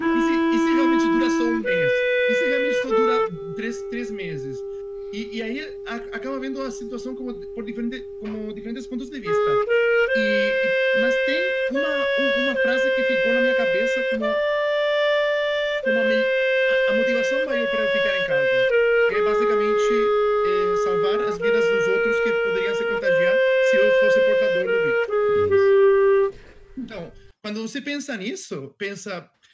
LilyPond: \new Staff \with { instrumentName = "clarinet" } { \time 4/4 \tempo 4 = 73 e'2 b'4. a'8 | g'1~ | g'2.~ g'16 gis'8 ais'16~ | ais'16 c''2 cis''4 c''8.~ |
c''4~ c''16 d''2 c''8.~ | c''4~ c''16 cis''4 c''8 ais'8 gis'8.~ | gis'2 ais'2 | c''2 ais'8 gis'8 g'4 | }